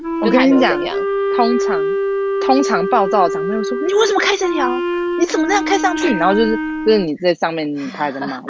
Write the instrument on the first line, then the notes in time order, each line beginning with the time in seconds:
clarinet
0.00 E4
0.47 F4
0.89 G4
4.40 F4
5.29 D#4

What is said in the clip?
我跟你讲，通常通常暴躁的长辈会说：“你为什么开这条？你怎么这样开上去？”然后就是就是你在上面你开的嘛。